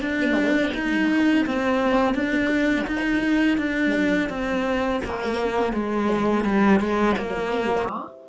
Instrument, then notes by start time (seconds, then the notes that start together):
cello
0.00 D4
0.74 D#4
1.45 C4
2.14 D4
2.87 D#4
3.57 D4
4.29 C4
5.04 A#3
5.73 G#3
6.44 G3
6.80 G#3
7.17 A#3